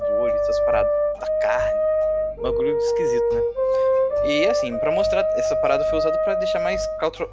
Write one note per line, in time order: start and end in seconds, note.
0.00 1.18 D5
1.18 2.35 D#5
2.37 3.55 A#4
3.55 4.10 C5
4.10 4.68 D5
4.71 7.06 D#5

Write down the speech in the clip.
do olho, essas paradas, da carne. Bagulho esquisito, né? E assim, pra mostrar, essa parada foi usada pra deixar mais claustro-